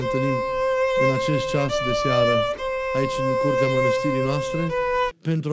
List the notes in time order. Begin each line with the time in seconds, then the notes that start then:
0.00 C5
1.69 D5
2.57 C5
4.69 B4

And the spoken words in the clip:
întâlnim în acest ceas de seară aici în curtea mănăstirii noastre pentru